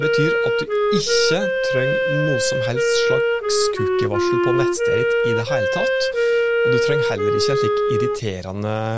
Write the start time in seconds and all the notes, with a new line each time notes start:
0.00 A#4
0.67 G#4
1.05 A#4
1.37 C5
2.73 A#4
3.41 G#4
3.73 F#4
4.11 F4
4.76 A#4
5.46 C5
6.13 A#4
7.16 G#4